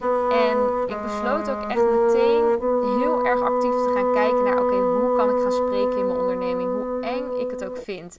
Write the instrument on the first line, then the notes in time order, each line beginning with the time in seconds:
bassoon
0.00 B3
0.89 G#3
1.74 A#3
2.58 B3